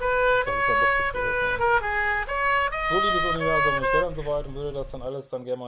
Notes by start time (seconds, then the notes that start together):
0.00 B4
0.45 C#5
1.13 B4
1.59 A#4
1.81 G#4
2.27 C#5
2.70 D#5
3.39 C#5
3.81 C5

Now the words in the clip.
dass es dann doch zu viel ist, ne? So, liebes Universum, ich wäre dann soweit und würde das dann alles dann gerne mal